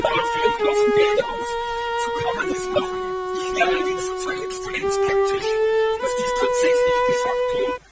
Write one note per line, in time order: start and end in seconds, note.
0.00 0.58 A#4
0.58 1.18 G#4
1.20 2.40 A#4
2.41 4.79 F#4
4.79 5.39 G4
5.41 5.98 A4
5.98 7.78 B4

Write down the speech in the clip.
dafür einen Haufen Geld aus, tatsächlich de facto